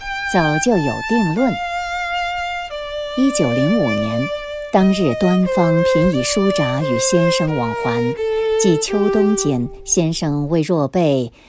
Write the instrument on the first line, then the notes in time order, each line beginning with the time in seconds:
violin
0.00 G5
0.71 A5
1.36 F5
2.70 D5
4.77 D#5
5.45 C5
6.12 D5
6.80 C5
7.47 A#4
8.17 A4
8.88 G4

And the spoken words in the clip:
早就有定论。一九零五年。当日，端方频以书札与先生往还。即秋冬间，先生为若被